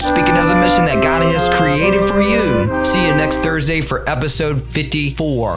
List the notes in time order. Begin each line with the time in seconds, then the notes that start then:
0.00 B3 D4 D5 G5
0.47 F5
0.87 C4 G4 C5 E5
1.33 F3 G#4 F5
1.79 G3 G4 D5
2.23 B4
2.45 F4
2.65 C3 D#4 G4 C5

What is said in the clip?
Speaking of the mission that God has created for you. See you next Thursday for episode 54.